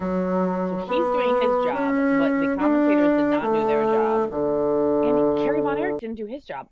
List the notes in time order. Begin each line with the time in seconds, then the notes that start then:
0.00 F#3
0.87 B3
1.72 C#4
2.58 D4
3.41 A3
4.31 D3